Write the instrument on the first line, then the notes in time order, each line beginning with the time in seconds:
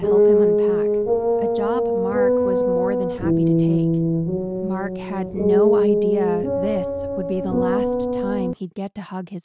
tuba
0.01 G#3
1.06 A#3
2.12 B3
3.21 E3
4.26 F#3
5.38 G#3
6.42 C#4
7.51 B3